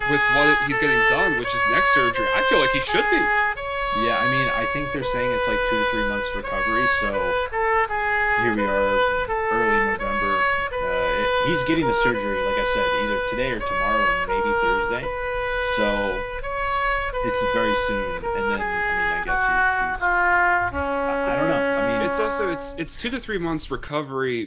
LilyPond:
\new Staff \with { instrumentName = "oboe" } { \time 4/4 \tempo 4 = 84 gis'4 a'4 cis''4 c''4 | gis'4 cis''2 b'4~ | b'4 cis''4 b'8 a'8 gis'4 | b'4 a'4 cis''4 b'4~ |
b'8 ais'8 b'2 cis''4 | ais'4 b'2 cis''4 | b'4. ais'8 gis'4 fis'4 | f'4 cis'2. | }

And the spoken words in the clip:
with what he's getting done, which is neck surgery, I feel like he should be. Yeah, I mean, I think they're saying it's like two to three months recovery. So here we are, early November. Uh, it, he's getting the surgery, like I said, either today or tomorrow or maybe Thursday. So it's very soon. And then, I mean, I guess he's he's. I, I don't know. I mean, it's also it's it's two to three months recovery